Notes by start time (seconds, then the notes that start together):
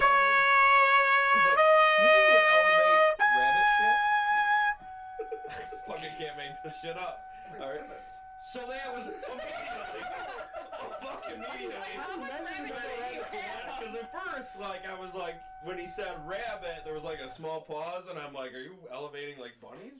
0.00 C#5
1.55 D#5
3.18 G#5
4.76 F#5